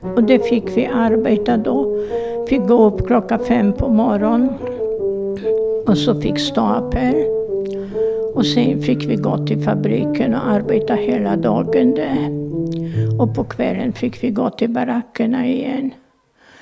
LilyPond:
\new Staff \with { instrumentName = "tuba" } { \time 4/4 \tempo 4 = 144 fis8 gis8 ais8 fis8 b8 a8 gis8 fis8 | gis4 ais4 b4 fis4 | b4 cis'4 d'8 cis'8 b8 a8 | g4 a4 d4 d'8 cis'8 |
b4 a4 g4 a4 | d1 | d'8 cis'8 b8 a8 gis4 e4 | a4 d4 e4 a,4 | }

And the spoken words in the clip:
Och det fick vi arbeta då. Fick gå upp klockan fem på morgonen. Och så fick stapel. Och sen fick vi gå till fabriken och arbeta hela dagen där. Och på kvällen fick vi gå till barackerna igen.